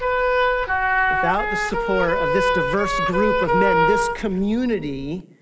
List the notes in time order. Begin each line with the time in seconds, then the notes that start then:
0.00 B4
0.67 F#4
1.37 G#4
1.73 A#4
2.07 B4
2.77 C#5
3.12 B4
3.47 A#4